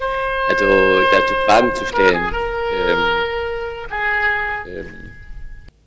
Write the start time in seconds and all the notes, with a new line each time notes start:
0.00 C5
1.92 A#4
2.13 G#4
2.32 A#4
3.90 G#4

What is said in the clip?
also dazu Fragen zu stellen. Ähm, ähm,